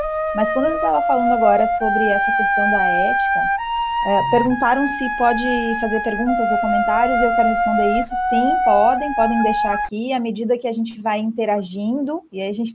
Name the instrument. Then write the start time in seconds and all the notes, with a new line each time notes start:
flute
0.00 D#5
0.91 F5
1.79 G5
3.57 A#5
4.49 G#5
6.26 F5
8.08 F#5
8.97 G#5